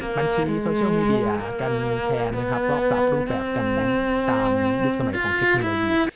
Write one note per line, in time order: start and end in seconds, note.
0.00 0.46 A#3
0.46 1.39 G#3
1.39 2.33 A#3
2.34 3.27 B3
3.27 5.13 C4
5.13 5.60 F4
5.62 6.09 E4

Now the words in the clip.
บัญชีโซเชียลมีเดียกันแทนนะครับ ก็ปรับรูปแบบกันใช่ตามยุคสมัยของเทคโนโลยี